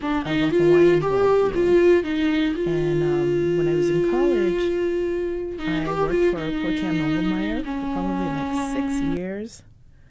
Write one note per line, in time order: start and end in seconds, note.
0.01 0.25 D4
0.25 0.51 D#4
0.51 1.01 F4
1.01 1.51 G4
1.54 2.03 F4
2.03 2.54 D#4
2.55 5.58 F4
5.58 5.84 D#4
5.85 6.10 G4
6.10 6.35 F4
6.36 7.63 D#4
7.64 9.17 C#4